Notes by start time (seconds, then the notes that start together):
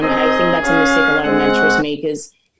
0.00 C4 D#4 G#4 D#5
0.61 C#4 F5
1.23 G#3 C4 F#5
1.52 F#4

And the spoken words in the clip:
And I think that's a mistake a lot of mentors make is